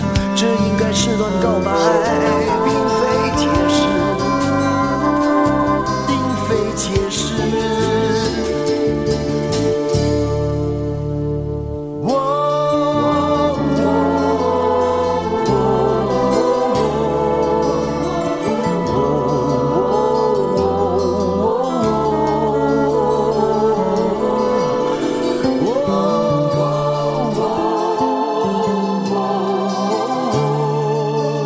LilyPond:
\new Staff \with { instrumentName = "bassoon" } { \time 4/4 \tempo 4 = 72 g4. fis8 e8 d8 a4 | d'4 cis'4 d'4 gis4~ | gis4 a4 d2~ | d2.~ d16 d'8.~ |
d'16 cis'4 b4 a4 b8.~ | b16 e2 b4.~ b16~ | b2 e'8 dis'8 cis'8 b8 | a8 fis8 b4 b,4 e4 | }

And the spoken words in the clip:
这应该是段告白，并非解释，并非解释。